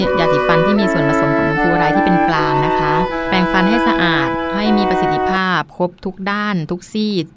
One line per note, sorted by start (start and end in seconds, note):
0.00 0.77 B3
0.00 0.77 F#4
0.00 0.76 B4
0.00 0.75 D5
0.75 1.55 C#4
0.75 1.54 E4
0.75 2.30 A4
0.75 1.51 E5
1.54 2.29 D4
1.54 1.92 D4
1.54 1.92 F#5
1.92 2.31 E4
1.92 2.31 G5
2.29 3.06 D#4
2.29 3.08 F#4
2.29 5.37 B4
2.29 3.08 A5
3.08 4.62 E4
3.08 4.63 E4
3.08 4.62 G#5
4.62 5.37 D#4
4.62 5.37 F#4
4.62 5.37 F#5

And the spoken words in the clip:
ยาสีฟันที่มีส่วนผสมของฟลูออไรด์ที่เป็นกลางนะคะแปรงฟันให้สะอาดให้มีประสิทธิภาพ ครบทุกด้านทุกซี่